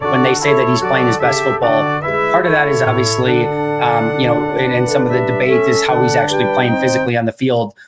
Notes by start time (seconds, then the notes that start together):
0.00 D3 F#4 A4 D5
0.41 A3 E4 C#5
0.80 F#3 F#4 D5
1.19 C#3 G4 E5
1.60 D3 F#4 D5
2.00 G#3 E4 B4 E5
2.42 A3 A4 C#5
2.83 A2
3.23 D3 D4 F#5
4.26 D4
4.46 C#4
4.62 B3 B4
4.86 A3
5.08 G3 E5
5.46 A3 C#4 A4
5.88 D3 D4 F#5
6.27 G3 B4 G5
6.66 C4 D#4 C5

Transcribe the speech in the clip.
When they say that he's playing his best football, part of that is obviously um, you know, and, and, some of the debate is how he's actually playing physically on the field.